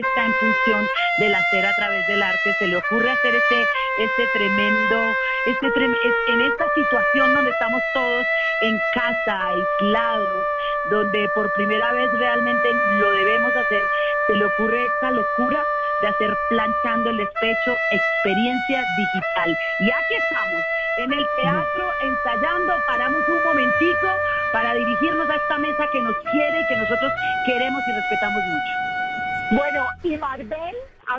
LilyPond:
\new Staff \with { instrumentName = "trumpet" } { \time 4/4 \tempo 4 = 64 c''4 f''4 e''4 d''4 | c''2 ais'4 d''4 | e''2 d''2~ | d''1~ |
d''2~ d''8 e''4 fis''8~ | fis''8 e''2 d''4.~ | d''1 | e''4 fis''2. | }